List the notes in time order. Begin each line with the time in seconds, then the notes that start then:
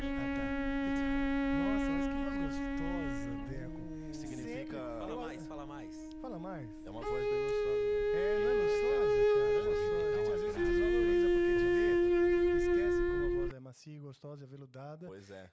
0.00 C#4
3.51 D#4
7.02 G#4
10.56 F4